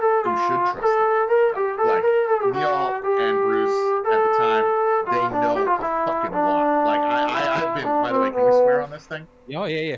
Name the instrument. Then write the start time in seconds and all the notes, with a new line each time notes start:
trombone
0.00 A4
0.24 F4
0.81 A4
1.28 A#4
1.55 G4
1.78 A4
2.03 A#4
2.28 A4
2.40 G4
2.53 F#4
3.03 G4
4.03 A4
5.06 F4
5.32 D4
5.55 G4
5.66 F4
5.81 E4
6.32 D4
7.32 E4
7.83 D4
8.08 C4
8.32 B3